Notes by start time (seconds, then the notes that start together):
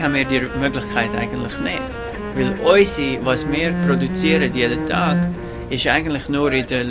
0.00 D4
0.22 C4
0.45 A#3
0.64 G#3
1.51 C#4
1.71 C4
1.91 A#3
2.16 G#3
2.35 G3
2.57 A3
2.80 A#3
3.22 D#3
3.63 F3
4.08 F#3
4.50 D#3
4.91 F3
5.35 A#2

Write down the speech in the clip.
haben wir die Möglichkeit eigentlich nicht. Weil unsere, was wir produzieren jeden Tag, ist eigentlich nur in den